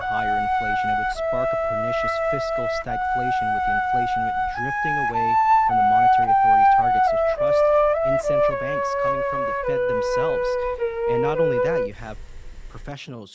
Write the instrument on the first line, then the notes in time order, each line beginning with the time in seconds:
flute
0.00 F#5
1.14 E5
2.85 F#5
4.54 G#5
5.13 A5
5.68 F#5
6.26 G5
6.81 F#5
7.07 E5
7.37 D5
7.93 E5
8.23 D5
8.50 C#5
9.63 B4
10.78 A#4
11.34 B4